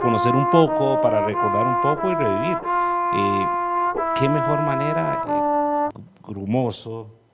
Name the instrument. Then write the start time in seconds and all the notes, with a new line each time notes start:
trombone
0.00 F4
0.66 D#4
1.32 F4
1.97 E4
2.63 F4
3.97 E4
5.26 D4